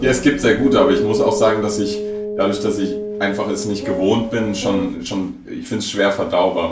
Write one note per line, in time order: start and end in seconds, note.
0.00 0.54 F#3
0.57 3.80 G#3
3.80 4.61 C#4
4.61 4.88 B3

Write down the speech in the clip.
Ja, es gibt sehr gute, aber ich muss auch sagen, dass ich, dadurch, dass ich einfach es nicht gewohnt bin, schon, schon ich finde es schwer verdaubar